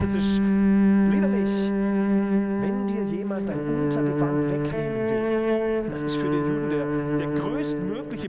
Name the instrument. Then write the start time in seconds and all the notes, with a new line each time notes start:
cello
0.00 G3
3.53 D3
4.71 A3
5.88 D3